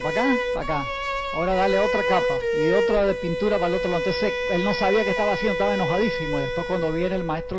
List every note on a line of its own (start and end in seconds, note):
0.00 0.60 B4
0.61 1.51 C#5
1.51 2.41 B4
2.41 3.01 A#4
3.02 7.56 B4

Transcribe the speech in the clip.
para acá, para acá. Ahora dale otra capa y otra de pintura para el otro lado. Entonces él no sabía qué estaba haciendo, estaba enojadísimo. Y después cuando viene el maestro